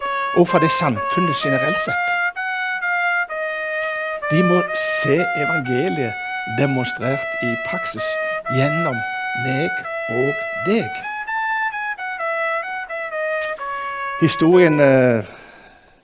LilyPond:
\new Staff \with { instrumentName = "trumpet" } { \time 4/4 \tempo 4 = 128 cis''4 c''4 cis''4 dis''4 | f''4 fis''4 f''4 dis''4~ | dis''4 d''4 dis''4 f''4 | fis''2. e''4~ |
e''4 dis''4 e''4 fis''4~ | fis''4 e''2 fis''8 gis''8 | a''4 gis''8 fis''8 e''4 fis''8 e''8 | dis''4 cis''2 b'4 | }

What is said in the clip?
og for det samfunnet generelt sett. De må se evangeliet demonstrert i praksis gjennom meg og deg. Historien eh,